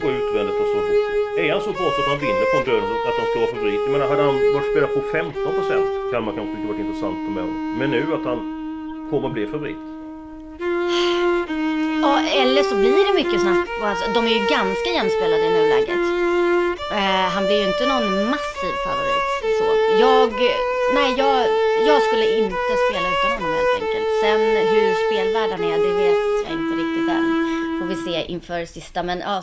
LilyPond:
\new Staff \with { instrumentName = "violin" } { \time 4/4 \tempo 4 = 68 gis'2 cis''8 c''8 ais'4 | gis'2 g'4 dis'4~ | dis'1 | f'4 dis'4 g'4 f'8 ais'8~ |
ais'4 a'4 f'4 d''4~ | d''4 cis''4 a'4 b'4 | a'4. b'8 cis''8 b'8 a'4~ | a'4 gis'4 e'2 | }